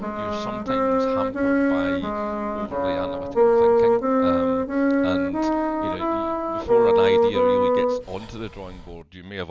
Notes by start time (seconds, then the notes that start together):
0.00 G#3
0.65 C4
1.34 C#4
2.01 G#3
2.69 C#3
3.34 A#3
4.00 C4
4.67 C#4
5.32 D#4
5.98 E4
6.67 A#3
7.32 B3